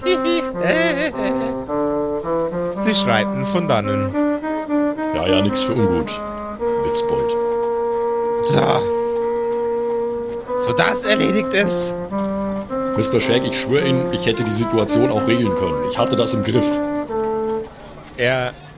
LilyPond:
\new Staff \with { instrumentName = "bassoon" } { \time 4/4 \tempo 4 = 109 c'4 f4 c4 d4 | e8 f8 g2 c'8 d'8 | dis'8 d'8 dis'8 d'8 c'8 ais8 gis4 | ais1~ |
ais2. b4 | c'4 f4 g4 c'4 | c4 f4 f'8 e'8 d'8 c'8 | b4 c'4 d'4 a4 | }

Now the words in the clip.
Sie schreiten von dannen. Ja, ja, nix für ungut. Witzbold. So. So das erledigt ist. Mr. Shag, ich schwöre Ihnen, ich hätte die Situation auch regeln können. Ich hatte das im Griff. Er